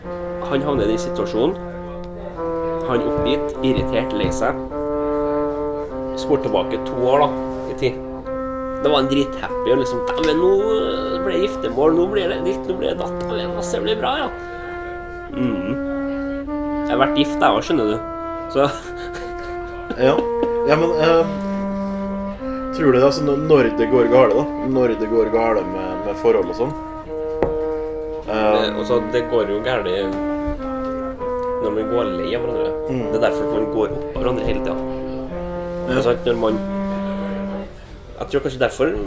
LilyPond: \new Staff \with { instrumentName = "bassoon" } { \time 4/4 \tempo 4 = 51 f2 e8 d8 c4 | d4 c2 c'4 | b4 c'4 c4 f4 | f'4 cis'4 d'4 e'4 |
f'4 ais4 g4 c'4 | d'4 dis'2 dis4 | dis'4. d'8 c'8 b8 c'8 dis8 | d4 c4 f4 g4 | }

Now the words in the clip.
han havner i den situasjonen. Han oppgitt, irritert, lei seg. Spor tilbake to år da, i tid. Da var han drithappy og liksom Dæven, nå ble det giftermål, nå blir det ditt, nå blir det datt. Dæven, det blir bra, ja. Mm. Jeg har vært gift, jeg òg, skjønner du. Så Ja, ja men eh, Tror du det altså når det går gale, da? Når det går gale med, med forhold og sånn? Um, det, det går jo galt når man går lei av hverandre. Det er derfor man går opp av hverandre hele tida. Altså, at når man Jeg tror kanskje derfor